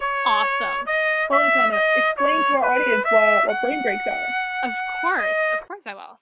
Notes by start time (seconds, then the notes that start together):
0.00 C#5
0.86 D#5
1.31 E5
1.71 D#5
2.17 C#5
2.61 B4
3.04 E5
3.48 F#5
5.17 D#5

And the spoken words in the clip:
awesome. Hold on, Tana. Explain to our audience what, what brain breaks are. Of course, of course I will.